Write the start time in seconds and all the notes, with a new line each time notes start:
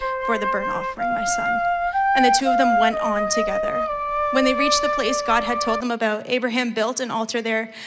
0.00 C5
0.97 F5
1.92 G5
2.44 F5
2.91 D#5
3.88 D5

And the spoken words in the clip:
for the burnt offering, my son. And the two of them went on together. When they reached the place God had told them about, Abraham built an altar there